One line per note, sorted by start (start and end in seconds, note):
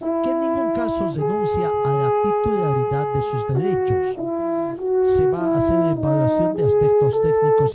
0.01 1.17 E4
1.17 3.55 G#4
3.55 4.14 F#4
4.17 4.77 E4
4.77 5.36 F#4
5.36 5.95 E4
5.95 6.54 D#4
6.54 7.12 G#4
7.12 7.71 A4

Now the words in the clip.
que en ningún caso renuncia a la titularidad de sus derechos se va a hacer evaluación de aspectos técnicos